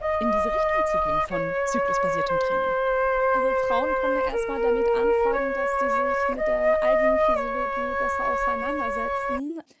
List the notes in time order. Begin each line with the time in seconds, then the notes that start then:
0.00 D#5
1.29 C#5
2.27 C5
4.32 A#4
5.33 C#5
6.37 D#5
7.35 C#5